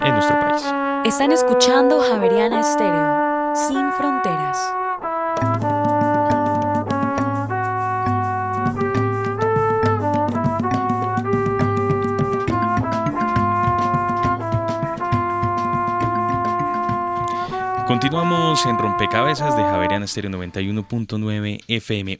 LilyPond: \new Staff \with { instrumentName = "trombone" } { \time 4/4 \tempo 4 = 96 d'4 cis'4 b4. ais8 | d'2 fis'2 | e'4 d'2 cis'4 | fis'2 g'4 a'4 |
d'8 e'8 fis'4 g'2 | f'8 e'8 f'2 e'4 | f'1 | fis'4 f'2 d'4 | }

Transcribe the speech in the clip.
en nuestro país. Están escuchando Javeriana Estéreo, sin fronteras. Continuamos en Rompecabezas de Javeriana Estéreo 91.9 FM.